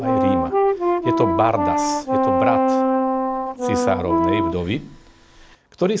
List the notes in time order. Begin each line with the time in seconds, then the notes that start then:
0.00 C4
0.49 G4
0.75 F4
1.00 E4
1.51 D4
2.03 C4
3.55 B3
4.05 E4